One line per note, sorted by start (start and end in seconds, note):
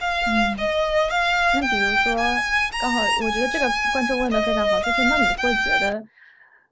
0.00 0.54 F5
0.57 1.10 D#5
1.10 1.61 F5
1.61 2.15 G5
2.17 2.71 G#5
2.72 3.21 A#5
3.21 4.28 G#5
4.31 4.83 D#5
4.83 5.36 F5
5.37 5.91 G5